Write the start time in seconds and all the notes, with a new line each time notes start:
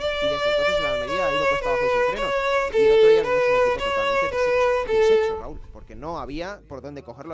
0.00 D5
1.07 C#5
1.61 B4
2.16 C#5
2.72 A4
3.23 B4
3.79 C#5
4.31 B4
4.87 A4